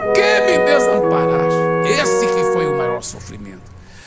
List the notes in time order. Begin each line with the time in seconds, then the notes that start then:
0.00 G#3 B3 G#4 D#5
0.51 F#3
0.99 E3 C#5
2.00 F#3 A#3 F#4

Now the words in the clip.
que me desamparaste? Esse que foi o maior sofrimento.